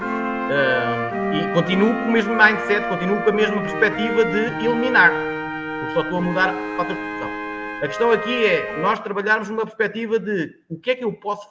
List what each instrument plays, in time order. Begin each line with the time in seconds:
0.00 double bass A3, clarinet C4, trumpet F4 C5
0.55 clarinet A#3, double bass A#3, trumpet D5
1.09 double bass G3, trumpet G4 D#5
1.66 double bass A3, clarinet C4, trumpet F4
2.21 double bass A#3, clarinet A#3, trumpet D5
3.35 double bass G3, trumpet G4 D#5
3.64 double bass D#3, clarinet D#4
3.92 double bass A#3, trumpet A#4 F5
4.22 clarinet D4
4.47 double bass D#3, clarinet D#4, trumpet G5
6.17 double bass G#3, trumpet C5 G#5
7.82 clarinet G#4, trumpet D#5
8.70 double bass A#3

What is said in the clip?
Um, e continuo com o mesmo mindset, continuo com a mesma perspectiva de eliminar, porque só estou a mudar fatores de produção. A questão aqui é nós trabalharmos numa perspectiva de o que é que eu posso